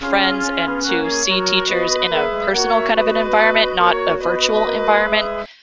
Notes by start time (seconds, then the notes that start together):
0.00 C#3 C#4 F4 G#4
0.40 C#4
0.64 B3
0.82 A#3 F#4 C#5
1.03 G#4
1.26 F#3 F#4 A#4
1.66 B3 B4 D#5
2.08 A#3 G#4 E5
2.31 G#3
2.51 A#3 F#4 C#5 F#5
2.71 E5
2.94 B3 B4 D#5
3.76 A#3 C#5
3.82 C#5
4.19 B3 B4 D#5
4.64 A#3
5.01 G#3 G#4 E5